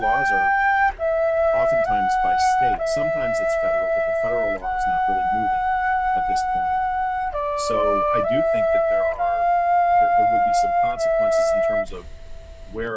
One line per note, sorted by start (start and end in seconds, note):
0.00 0.91 G5
0.98 1.85 E5
1.85 2.76 F#5
2.77 4.59 E5
4.61 7.32 F#5
7.32 8.23 D5
8.23 9.14 E5
9.17 10.95 F5
10.95 11.86 E5